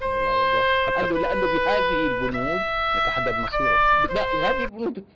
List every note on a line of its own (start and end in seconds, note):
0.00 1.13 C5
1.13 2.31 B4
2.33 3.50 E5
3.51 4.08 D5
4.08 4.67 C5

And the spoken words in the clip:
من الله ورضوان؟ قال له لأنه بهذه البنود يتحدد مصيرك. لا هذه البنود